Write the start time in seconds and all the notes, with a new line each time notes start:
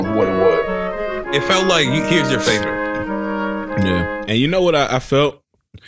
0.00 C#3 E4 C#5 E5
0.17 F#4
0.33 E3
0.46 G#4
0.62 F#3 A4 D#5
0.91 G#3 G#4 C5
1.07 F#4
1.22 C#3 F4 G#4 C#5
1.82 G3 D#4 A#4 D#5
2.44 G#3 G#4 C5
3.05 G3 A#4 C#5
3.64 G#3 G#4 C5